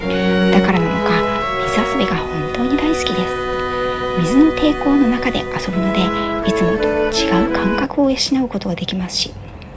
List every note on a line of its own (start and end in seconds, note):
0.00 0.71 F#3
0.00 0.72 C#4
0.00 0.71 A#4
0.00 0.70 F#5
0.71 1.42 G#3
0.71 1.43 G#4
0.71 1.41 B4
0.71 2.15 E5
1.41 2.13 A#3
1.41 5.72 F#4
1.41 2.13 C#5
2.15 5.71 B3
2.15 6.41 B4
2.15 5.71 D#5
5.71 6.43 G#3
5.71 6.77 E4
5.71 6.42 E5
6.41 7.48 A3
6.41 7.12 A4
6.41 6.77 C#5
6.77 7.13 D4
6.77 7.12 B4
7.12 7.47 C#4
7.12 7.86 E4
7.12 7.48 A4
7.47 7.83 G#3
7.47 7.83 B3
7.47 7.85 B4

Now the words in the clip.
だからなのか水遊びが本当に大好きです。水の抵抗の中で遊ぶのでいつもと違う感覚を養うことができますし